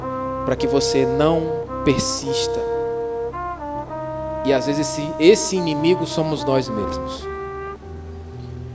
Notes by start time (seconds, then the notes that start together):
0.00 C4
0.55 A#3
1.66 C4
2.22 A#3
3.32 F4
3.58 D4
3.88 D#4
5.54 D4
6.08 D#4
6.37 D4
6.64 C4
7.20 G4